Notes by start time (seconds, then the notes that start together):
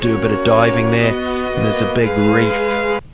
0.00 A#3 C#4 F#4 C#5
0.99 B3 D#5
1.53 A#3
1.99 G#3 G#4 B4 F5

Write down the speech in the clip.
do a bit of diving there, and there's a big reef